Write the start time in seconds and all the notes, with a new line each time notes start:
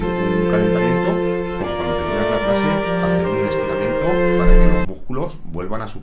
0.00 F3 F4 A4 C5
1.63 A#3 A#4 D5
2.03 A3
2.41 G3 G4
2.85 F3
3.23 D#3 C5
4.05 F3 F4 A4
4.46 D#4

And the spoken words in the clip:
un calentamiento como cuando terminas la clase hacer un estiramiento para que los músculos vuelvan a su